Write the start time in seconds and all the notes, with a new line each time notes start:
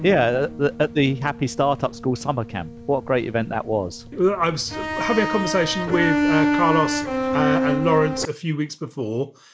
0.00 A#3
4.71 D#4
5.90 D4
7.05 C4